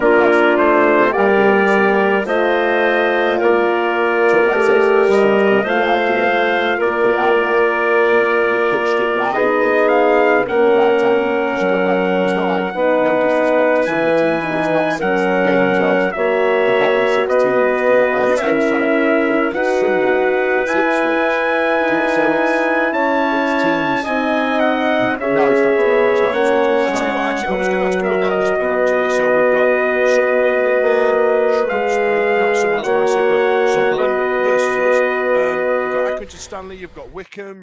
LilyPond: <<
  \new Staff \with { instrumentName = "trumpet" } { \time 4/4 \tempo 4 = 53 ais'8 c''8 d''4 dis''4 d''4~ | d''8 dis''8 f''4 d''2~ | d''16 dis''8 f''8 fis''2~ fis''8.~ | fis''16 gis''4 fis''4 e''4 dis''8.~ |
dis''16 e''4 fis''4 gis''4.~ gis''16~ | gis''16 a''4 gis''8 fis''8 e''4 fis''8.~ | fis''8. e''16 dis''2. | f''4 fis''4 dis''2 | }
  \new Staff \with { instrumentName = "clarinet" } { \time 4/4 f'4 ais'4 c''4 ais'4~ | ais'4 c''4 ais'2~ | ais'16 gis'4 ais'2 b'8.~ | b'4~ b'16 ais'4 cis''4 b'8.~ |
b'16 ais'4 b'2~ b'8.~ | b'16 cis''4 dis''4 cis''4.~ cis''16~ | cis''16 b'8 ais'8 b'2~ b'8.~ | b'4 cis''4 b'2 | }
  \new Staff \with { instrumentName = "horn" } { \time 4/4 d'4 g'4 f'2 | g'4 f'2.~ | f'16 dis'4 cis'2 dis'8.~ | dis'16 e'8 dis'8 cis'4 fis'4.~ fis'16~ |
fis'16 e'4 fis'4 e'4.~ e'16~ | e'4~ e'16 dis'4 gis'4 cis'8.~ | cis'16 fis'2.~ fis'8. | gis'4 fis'2. | }
  \new Staff \with { instrumentName = "bassoon" } { \time 4/4 ais8 a8 g4 a4 ais4 | a8 g8 a4 ais2~ | ais16 b4 ais4 fis4 b8.~ | b16 e4 fis4 ais4 b8.~ |
b16 cis'4 dis'4 e'4 dis'8.~ | dis'16 cis'4 c'4 cis'8 b8 ais8 gis16~ | gis16 fis4 b2 ais8. | gis4 ais4 b2 | }
>>